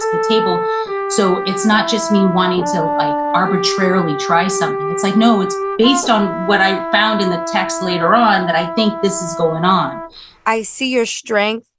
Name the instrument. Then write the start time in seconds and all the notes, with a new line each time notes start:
trombone
0.00 A4
0.86 G4
1.72 E4
2.59 D4
3.44 G4
5.82 F4
6.05 E4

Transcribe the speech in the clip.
to the table so it's not just me wanting to like arbitrarily try something it's like no it's based on what i found in the text later on that i think this is going on I see your strength.